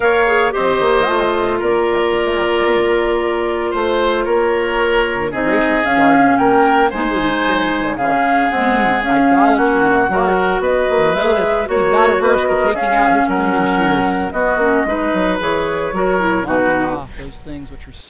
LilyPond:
<<
  \new Staff \with { instrumentName = "flute" } { \time 4/4 \tempo 4 = 113 f''4 dis''2 d''4~ | d''2. c''4 | cis''2 dis''4 f''4 | g''4 gis''2 f''4 |
fis''4 f''4 fis''2 | dis''4 e''4 cis''4 dis''4 | f''4 fis''2 dis''4~ | dis''4 cis''2 b'4 | }
  \new Staff \with { instrumentName = "oboe" } { \time 4/4 cis''4 c''2 ais'4~ | ais'2. c''4 | ais'2 gis'2 | ais'4 c''2 gis'4~ |
gis'2 fis'4 ais'4 | b'2 cis''4 b'8 ais'8 | gis'4 ais'2 fis'4 | b'2 ais'4 fis'4 | }
  \new Staff \with { instrumentName = "clarinet" } { \time 4/4 ais'8 gis'8 g'4 f'2~ | f'1~ | f'2 dis'4 cis'4~ | cis'4 dis'2 cis'4 |
gis4 cis'2 fis'4~ | fis'4 gis'4 fis'2 | cis'2. b8 cis'8 | dis'4 gis'4 fis'8 e'8 dis'4 | }
  \new Staff \with { instrumentName = "bassoon" } { \time 4/4 ais4 c'8 ais8 a4 ais4~ | ais2. a4 | ais2 c'4 cis'4 | ais4 gis2 cis4 |
c'4 cis'4 ais4 fis4 | b8 ais8 gis4 ais4 b4 | cis'4 fis2 b8 ais8 | gis8 fis8 e4 fis4 b,4 | }
>>